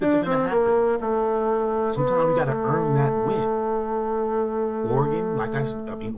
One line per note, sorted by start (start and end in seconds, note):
0.00 0.25 D4
0.25 0.49 C4
0.50 0.99 A#3
1.00 1.95 A3
1.95 2.44 B3
2.45 6.11 A3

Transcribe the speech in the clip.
this are going to happen. Sometimes you got to earn that win. Oregon, like I, said, I mean,